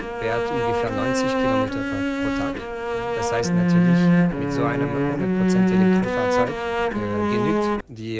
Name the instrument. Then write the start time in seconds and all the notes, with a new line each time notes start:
cello
0.00 A#3
0.88 C4
1.68 C#4
2.57 A#3
3.43 F3
4.31 C#3
5.18 F#3
6.04 B3
6.47 A#3
6.92 G#3